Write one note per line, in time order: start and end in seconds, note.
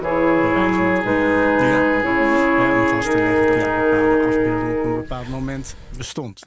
0.00 0.50 E3
0.00 1.03 E4
0.00 5.03 G#4
0.00 1.02 C#5
0.55 1.04 F#3
1.03 2.02 G#3
1.03 2.02 D#4
1.03 2.03 B4
2.02 3.02 C#3
2.02 3.02 E4
2.02 3.03 C#5
3.03 5.05 D#3
3.03 5.03 D#4
3.03 5.04 A#4